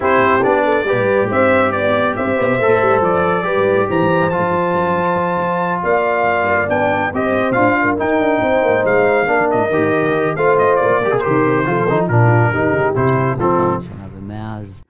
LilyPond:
<<
  \new Staff \with { instrumentName = "trumpet" } { \time 4/4 \tempo 4 = 139 c''4 d''2 e''4 | d''4 e''2 d''4~ | d''4 ais''4 a''2~ | a''4. f''2 g''8~ |
g''8 dis''4 f''4 g''4.~ | g''8 f''4. dis''2 | f''8 dis''8 d''4 c''2 | ais'2 c''4 a'4 | }
  \new Staff \with { instrumentName = "horn" } { \time 4/4 g'4. a'8 b'4 c''4 | d''4 c''2. | b'4 c''2.~ | c''4. d''2~ d''8~ |
d''8 c''4. ais'4. c''8~ | c''4. ais'2~ ais'8 | c''4. ais'4. a'4 | f'4 g'2 f'4 | }
  \new Staff \with { instrumentName = "trombone" } { \time 4/4 e'4 d'4 g'2~ | g'2 a'2 | g'2 f'2~ | f'2.~ f'8 d'8~ |
d'8 g'4 f'4 dis'4.~ | dis'4. d'4 g'4. | f'4. g'16 gis'16 g'4 f'8 dis'8 | d'4 dis'4 e'4 c'4 | }
  \new Staff \with { instrumentName = "tuba" } { \time 4/4 c'4 b4 g4 c'4 | b4 c'8 b8 a8 g8 f4 | g4 e4 f2~ | f4. ais2 b8~ |
b8 c'4 d'4 dis'8 d'8 c'8 | ais8 gis4 ais4 dis4. | a4 ais4 dis4 f4 | ais,4 dis8 cis8 c4 f4 | }
>>